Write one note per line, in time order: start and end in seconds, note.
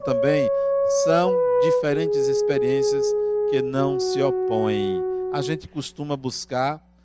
0.00 1.22 C#5
1.22 1.85 B4
1.89 3.75 G#4
3.75 5.62 F#4